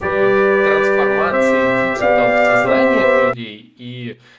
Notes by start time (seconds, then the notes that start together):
0.00 G3 G4 B4 D5
1.30 C4 C5 E5
1.99 B3 D5 F5
2.65 C4 C5 E5
3.01 B3